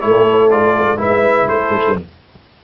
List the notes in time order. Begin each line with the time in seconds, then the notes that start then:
0.00 A3 E4 A4 C#5
0.50 F4 D5
0.97 G#3 E4 B4 E5
1.48 A3 A4 C5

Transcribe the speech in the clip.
no, no, no, no, no, no funciona.